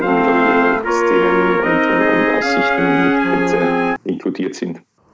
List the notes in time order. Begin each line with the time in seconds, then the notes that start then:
0.00 A3 C4 C5 F5
0.83 A#3 F4 A#4 C#5
1.61 C4 D#4 D#5
1.99 G#4
2.41 C#4 F5
2.77 F#5
3.18 F3 G#5
3.58 C4